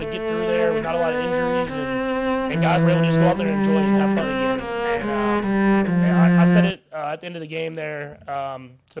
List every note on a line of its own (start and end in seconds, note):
0.00 0.83 A3
0.84 1.68 B3
1.68 2.52 C4
2.53 3.34 E3
3.34 4.17 G3
4.20 4.58 C4
4.58 5.00 A#3
5.02 5.43 G#3
5.43 5.84 G3
5.87 6.70 F3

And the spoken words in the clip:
to get through there with not a lot of injuries, and and guys were able to just go out there and enjoy it and have fun again. And um, I, I, said it uh, at the end of the game there um, to the